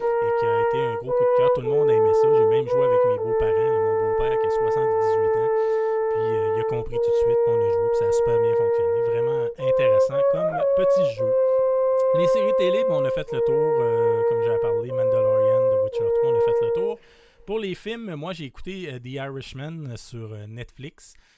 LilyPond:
\new Staff \with { instrumentName = "horn" } { \time 4/4 \tempo 4 = 113 ais'2 b'4 a'4~ | a'4 b'4 a'2~ | a'1~ | a'4 ais'2.~ |
ais'2 c''4 cis''8 dis''16 f''16 | cis''4 c''2.~ | c''4 ais'2. | c''2 ais'2 | }